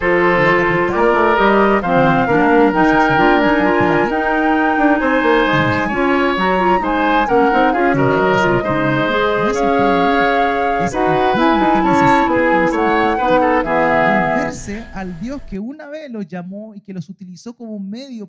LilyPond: <<
  \new Staff \with { instrumentName = "flute" } { \time 4/4 \tempo 4 = 132 c''2 d''4 dis''4 | f''2 g''4. gis''8~ | gis''4 g''2 gis''4~ | gis''2 ais''4 gis''4 |
fis''4 f''8 dis''2~ dis''8~ | dis''4 f''2. | fis''4 gis''4 a''4 gis''4 | fis''2 e''2 | }
  \new Staff \with { instrumentName = "oboe" } { \time 4/4 a'2 ais'2 | c''4 ais'2.~ | ais'2. c''4~ | c''4 cis''2 c''4 |
ais'4 gis'8 ais'4. c''4~ | c''4 cis''2. | b'2 cis''4 gis'4 | cis''4 b'8 a'8 gis'2 | }
  \new Staff \with { instrumentName = "clarinet" } { \time 4/4 f'2. g'4 | c'4 d'4 dis'4 f'8 dis'8 | f'4 dis'2.~ | dis'4 f'4 fis'8 f'8 dis'4 |
cis'8 dis'8 f'8 fis'4 f'8 dis'4 | gis'1 | fis'4 e'2.~ | e'4 dis'4 b2 | }
  \new Staff \with { instrumentName = "bassoon" } { \time 4/4 f2 ais8 a8 g4 | f4 ais4 dis'4 d'4~ | d'4 dis'4. d'8 c'8 ais8 | gis4 cis'4 fis4 gis4 |
ais8 c'8 cis'4 fis4 gis4~ | gis4 cis'2. | dis'4 e'8 dis'8 cis'4 b4 | a4 b4 e2 | }
>>